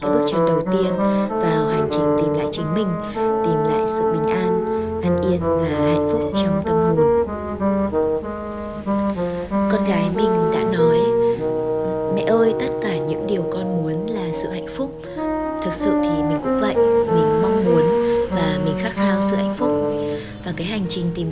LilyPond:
\new Staff \with { instrumentName = "bassoon" } { \time 4/4 \tempo 4 = 95 d8 e8 fis8 g8 a4 d4 | gis4 a2. | f8 e8 d4 g8 a8 ais8 gis8 | g8 dis8 gis4 g8 f8 g4 |
a4 ais4 dis2~ | dis1 | dis'4 d'4 c'8 ais8 a4 | ais4 fis4 g4 d4 | }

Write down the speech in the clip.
cái bước chân đầu tiên vào hành trình tìm lại chính mình, tìm lại sự bình an an yên và hạnh phúc trong tâm hồn. Con gái mình đã nói, mẹ ơi, tất cả những điều con muốn là sự hạnh phúc. Thực sự thì mình cũng vậy, mình mong muốn và mình khát khao sự hạnh phúc. Và cái hành trình tìm